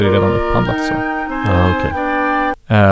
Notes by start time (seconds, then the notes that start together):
0.00 A#3 F4 A#4 D5
0.64 D#4 G5
1.27 C4 C5 G#5
1.91 B3 D4 D5 G5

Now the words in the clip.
är det redan upphandlat så. Ja, okej Eh,